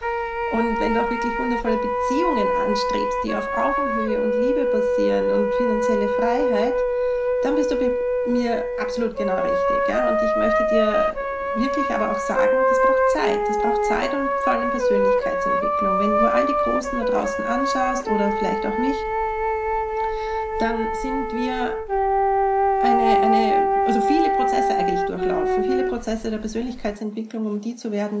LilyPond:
\new Staff \with { instrumentName = "flute" } { \time 4/4 \tempo 4 = 74 ais'2 b'2 | cis''4 b'2.~ | b'2.~ b'16 cis''8.~ | cis''16 dis''4. cis''4. c''8.~ |
c''16 gis'4 cis''4 b'8 cis''8 d''8.~ | d''8. cis''16 b'16 cis''4 a'4.~ a'16~ | a'2. g'4~ | g'2. fis'4 | }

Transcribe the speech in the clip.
und wenn du auch wirklich wundervolle Beziehungen anstrebst, die auf Augenhöhe und Liebe basieren und finanzielle Freiheit, dann bist du mir absolut genau richtig. Ja? Und ich möchte dir wirklich aber auch sagen, das braucht Zeit. Das braucht Zeit und vor allem Persönlichkeitsentwicklung. Wenn du all die Großen da draußen anschaust oder vielleicht auch mich, dann sind wir eine, eine, also viele Prozesse eigentlich durchlaufen, viele Prozesse der Persönlichkeitsentwicklung, um die zu werden,